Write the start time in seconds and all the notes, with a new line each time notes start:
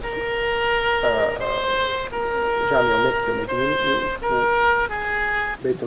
0.03 A#4
1.39 C5
2.11 A#4
3.47 C5
4.21 A#4
4.89 G#4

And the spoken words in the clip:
su a, džamija u Mekiju, u Medini i u, u Bejtu